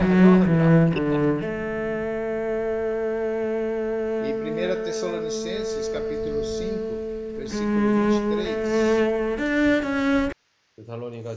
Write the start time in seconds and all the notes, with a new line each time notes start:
0.00 F#3
0.46 E3
0.94 D3
1.41 A3
7.51 G#3
8.45 A3
9.37 D4
9.82 C#4